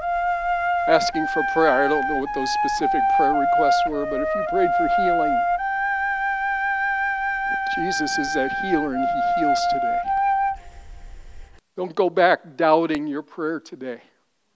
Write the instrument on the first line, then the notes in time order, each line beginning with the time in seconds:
flute
0.00 F5
1.11 G5
2.24 G#5
2.81 G5
3.33 F5
3.91 D#5
4.46 F5
5.57 G5
8.92 F5
10.03 G5